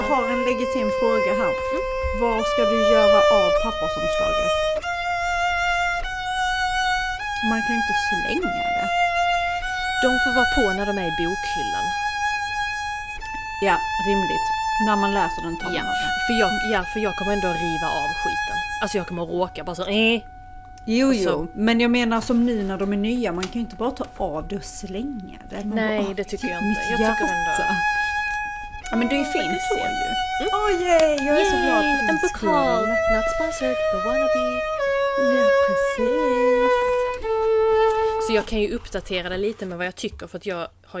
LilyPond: \new Staff \with { instrumentName = "violin" } { \time 4/4 \tempo 4 = 50 c''2 d''4 dis''4 | f''4 fis''4 gis''4 f''4 | fis''4 gis''2 a''4~ | a''4 fis''4 gis''2 |
fis''1~ | fis''2 gis''2 | fis''2 gis''4 e''4 | dis''4 cis''4 b'4 a'4 | }